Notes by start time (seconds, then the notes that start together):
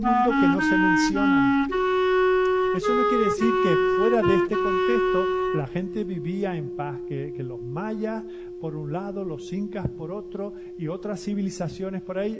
0.02 B3
0.28 C#4
0.57 D#4
1.12 C#4
1.68 F#4
2.80 G#4
3.37 F#4
4.19 F4
4.49 F#4
5.62 F4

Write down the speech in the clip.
mundo que no se mencionan. Eso no quiere decir que fuera de este contexto la gente vivía en paz, que, los mayas por un lado, los incas por otro y otras civilizaciones por ahí,